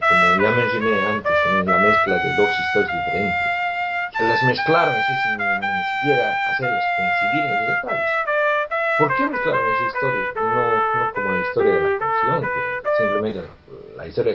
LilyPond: \new Staff \with { instrumentName = "trumpet" } { \time 4/4 \tempo 4 = 145 e''4 b'4 cis''4 d''4 | e''4 fis''2 f''4~ | f''2 a''4 g''4~ | g''4 f''8 g''2~ g''8 |
f''2. e''4 | d''4 e''4 c''8 b'8 c''4 | b'4 a'2 b'4 | g'4 a'4 b'4 d''4 | }